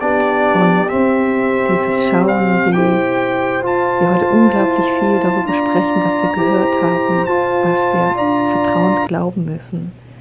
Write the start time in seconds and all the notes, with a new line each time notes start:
0.00 B3 D4 G4 D5
0.88 C4 E5
2.27 F5
2.72 E4 G4 C5 G5
3.61 F4 A5
4.55 E4
5.43 D4 D5 A#5
6.35 E4 G4 C5
7.25 F4 A5
8.15 D4 D5 A#5